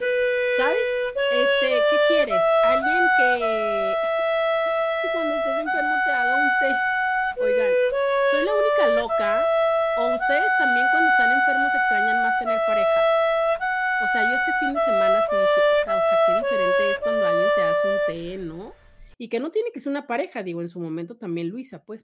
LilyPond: \new Staff \with { instrumentName = "clarinet" } { \time 4/4 \tempo 4 = 106 b'2 cis''4 d''4 | e''4 fis''4 e''2~ | e''2 fis''2~ | fis''4 b'4 cis''4 d''4 |
e''2 fis''2~ | fis''2 e''2 | fis''2 e''4 d''4 | e''4 cis''4 d''2 | }